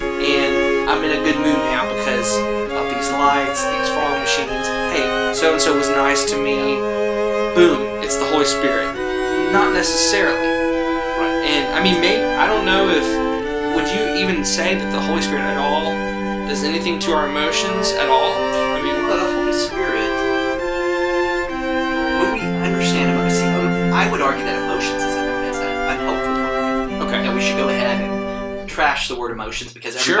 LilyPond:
<<
  \new Staff \with { instrumentName = "violin" } { \time 4/4 \tempo 4 = 67 cis''4 dis''2 f''4 | g''4 gis''8 fis''8 e''4 dis''4~ | dis''4 e''4 fis''4 gis''4 | g''2. fis''4 |
g''2. ais''4~ | ais''2 g''4 a''4 | g''4 f''2 g''4~ | g''8 f''8 e''4 d''2 | }
  \new Staff \with { instrumentName = "violin" } { \time 4/4 gis'4. ais'8 c''4 cis''4~ | cis''4 dis''4 cis''4 c''4~ | c''4 cis''4 b'2~ | b'2 a'2 |
b'2. d''4~ | d''2 c''2~ | c''8 ais'8 a'2 g'4~ | g'1 | }
  \new Staff \with { instrumentName = "viola" } { \time 4/4 f'4 dis'4 gis'2 | ais'4 gis'2.~ | gis'2 fis'4 e'4~ | e'4 d'4 e'4 d'4~ |
d'2. g'4~ | g'4 f'4 g'4 f'4 | e'4 c'2 d'4~ | d'4 c'4 b2 | }
  \new Staff \with { instrumentName = "cello" } { \time 4/4 cis'4 c'4 gis4 cis'4 | c'8 ais8 c'4 cis'4 gis4~ | gis4 cis'4 dis'4 e'4~ | e'4 b4 c'4 d'4 |
g2.~ g8 a8 | ais8 c'8 d'4 e'4 f'4 | c'4 f2 b4~ | b4 c'4 g2 | }
>>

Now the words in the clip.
and I'm in a good mood now because of these Mhm. lights, these fog machines. Hey, so and so was nice to me. Boom! It's the Holy Spirit. Not necessarily. Right. And I mean, maybe I don't know if would you even say that the Holy Spirit at all does anything to our emotions at all? I mean, Well, the Holy Spirit, when we understand, emo- see, um, I would argue that emotions is, a, is an unhelpful word. okay, That we should go ahead and trash the word emotions because Sure.